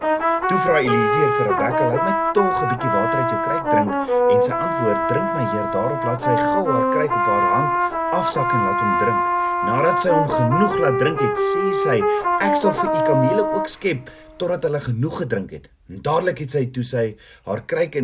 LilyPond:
\new Staff \with { instrumentName = "trombone" } { \time 4/4 \tempo 4 = 140 dis'8 e'8 fis'4 gis'4. fis'16 cis'16 | dis'8 e'4 fis'4 e'4.~ | e'8 d'8 cis'8 b4 e'4.~ | e'2~ e'8 d'4 c'8~ |
c'8 f'2 e'4 f'8~ | f'2.~ f'8 d'8 | dis'8 f'8 g'4 gis'8 g'4. | gis'8 f'8 d'8 dis'16 f'16 dis'2 | }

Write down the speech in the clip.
Toe vra Eliezer vir Rebekka, "Laat my tog 'n bietjie water uit jou kruik drink." En sy antwoord, "Drink my Heer." Daarop laat sy gou haar kruik op haar hand afsak en laat hom drink. Nadat sy hom genoeg laat drink het, sê sy, "Ek sal vir u kamele ook skep totdat hulle genoeg gedrink het." En dadelik het sy toe sy haar kruik in